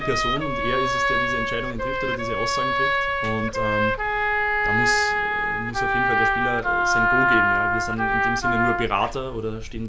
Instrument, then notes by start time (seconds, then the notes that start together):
oboe
0.00 D#5
0.39 C#5
1.78 C5
2.18 C#5
3.53 C5
3.97 G#4
5.73 G4
6.63 F4
7.97 G4
8.42 F4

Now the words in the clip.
Person und er ist es, der diese Entscheidungen trifft oder diese Aussagen trifft. Und ähm, da muss, äh, muss auf jeden Fall der Spieler sein Go geben. Ja. Wir sind in dem Sinne nur Berater oder stehen